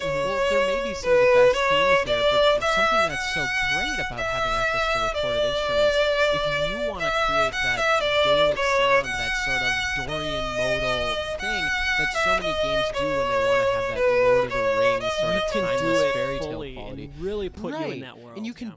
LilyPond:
\new Staff \with { instrumentName = "violin" } { \time 4/4 \tempo 4 = 116 cis''2 b'4 cis''4 | d''4 e''4 fis''2 | e''2 d''2~ | d''4. e''4 fis''8 e''8 d''8~ |
d''8 cis''4 fis''2 dis''8~ | dis''2 fis''4. e''8 | dis''4 cis''2 b'4 | cis''4 dis''4 cis''2 | }